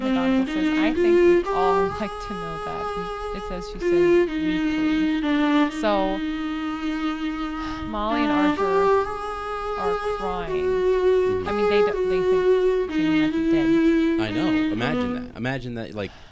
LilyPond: \new Staff \with { instrumentName = "viola" } { \time 4/4 \tempo 4 = 126 c'4 dis'4 f'4 g'4 | gis'1 | f'4 dis'2 d'4 | dis'1~ |
dis'4 d'4 g'4 gis'4~ | gis'2 fis'2 | gis'4 fis'2 dis'4 | e'2 dis'4 b4 | }